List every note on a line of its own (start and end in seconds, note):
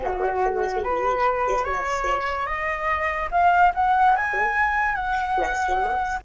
0.02 0.83 F#4
0.83 1.64 B4
1.64 2.46 C#5
2.46 3.29 D#5
3.31 3.72 F5
3.74 4.15 F#5
4.16 4.95 G#5
4.95 6.19 F#5